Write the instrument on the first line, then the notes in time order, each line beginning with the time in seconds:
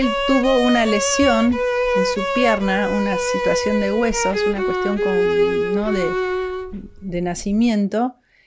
violin
0.00 C#5
0.43 D#5
0.84 C#5
1.52 B4
2.16 C#5
2.60 B4
4.11 A#4
4.33 G#4
4.57 F#4
4.96 G#4
5.85 F#4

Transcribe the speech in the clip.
él tuvo una lesión en su pierna, una situación de huesos, una cuestión con, ¿no? de, de nacimiento,